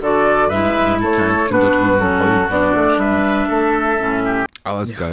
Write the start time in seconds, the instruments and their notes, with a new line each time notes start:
0.00 bassoon D3, clarinet F#4, oboe A4, flute D5
0.48 bassoon G#3, clarinet E4, oboe B4, flute E5
1.00 bassoon A3, oboe A4, flute C#5
1.47 bassoon B3, clarinet D4, oboe F#4, flute B4
1.98 bassoon F#3, clarinet C#4, flute A4
2.49 bassoon B3, clarinet D4, flute D5
2.73 bassoon A3
2.96 bassoon G3, oboe B4, flute E5
3.48 bassoon A3, oboe A4
3.98 bassoon A2, clarinet C#4
4.25 oboe G4